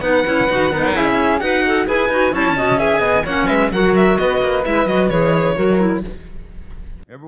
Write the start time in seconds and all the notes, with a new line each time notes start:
0.00 B3 D#4 B4 F#5
0.24 C#4 E4
0.49 D#4 F#4
0.71 B3 D#4 A#4
0.93 C#4 E4 G#4 E5
1.39 D#4 F#4 B4 F#5
1.67 A4
1.86 E4 G#4 B4 G#5
2.09 D#4 F#4
2.32 C#4 E4 C#5 A5
2.56 F#4 D#5
2.77 G#4 E5 G#5
3.00 B3 D#5
3.24 A#3 C#4 C#5 F#5
3.46 G#3 B4 E5
3.71 F#3 F#4 A#4 F#5
3.95 E5
4.17 B3 B4 D#5
4.41 A#3
4.63 G#3 E4 E5
4.86 F#3 F#4 D#5
5.08 E3 G#4 C#5
5.55 F#3 F#4 A#4
5.77 E4